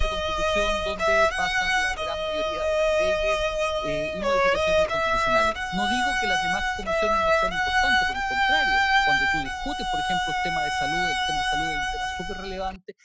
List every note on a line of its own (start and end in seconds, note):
0.00 0.96 D#5
0.99 1.30 E5
1.30 1.96 F#5
1.96 4.22 D#5
4.22 4.54 C#5
4.54 4.87 D#5
4.89 5.54 E5
5.54 6.85 F#5
6.86 7.50 E5
7.50 8.14 F#5
8.14 9.44 G5
9.44 12.71 F#5